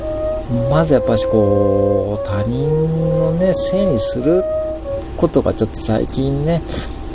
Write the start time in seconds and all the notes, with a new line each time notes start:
0.00 D#5
0.46 C#5
0.86 C5
2.10 C#5
2.28 C5
2.49 A#4
2.95 C5
3.35 C#5
4.18 D#5
4.82 C#5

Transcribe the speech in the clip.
まずやっぱしこう、他人のね、せいにすることがちょっと最近ね、